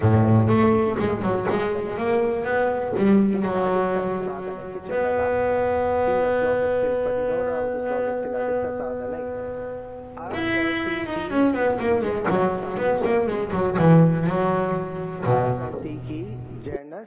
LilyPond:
\new Staff \with { instrumentName = "double bass" } { \time 4/4 \tempo 4 = 122 a,4 a4 gis8 fis8 gis4 | ais4 b4 g4 fis4~ | fis2 b2~ | b1~ |
b1~ | b4 e'4. dis'8 cis'8 b8 | ais8 gis8 fis4 b8 ais8 gis8 fis8 | e4 fis2 b,4 | }